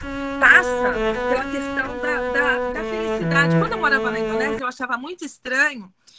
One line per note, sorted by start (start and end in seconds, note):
0.02 0.47 C#4
0.49 0.93 B3
0.93 1.15 A3
1.15 1.37 B3
1.39 1.84 C#4
1.86 2.75 B3
2.75 3.21 A3
3.21 3.67 E3
3.67 4.59 A3